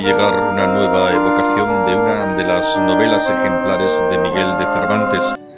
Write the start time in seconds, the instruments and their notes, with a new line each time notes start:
0.00 bassoon A#3, trombone D4, saxophone A#4, clarinet F5
0.55 bassoon C4, trombone D#4
1.08 bassoon D4, trombone F4
1.65 bassoon A#3, trombone D4
2.16 trombone D#4, bassoon D#4, clarinet G5
2.73 bassoon D4
3.23 bassoon C4, saxophone C5
3.78 bassoon A#3
4.29 bassoon G#3, trombone D4, clarinet F5
4.84 trombone C4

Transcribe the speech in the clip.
llegar una nueva evocación de una de las novelas ejemplares de Miguel de Cervantes,